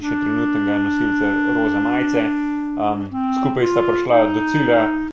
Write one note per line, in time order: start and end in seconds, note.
0.00 3.08 D4
3.09 3.59 C4
3.59 4.07 F4
4.07 5.10 D#4